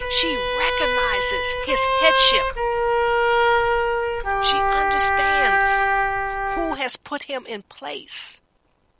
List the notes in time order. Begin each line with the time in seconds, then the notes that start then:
0.00 B4
1.67 C5
2.56 A#4
4.23 G4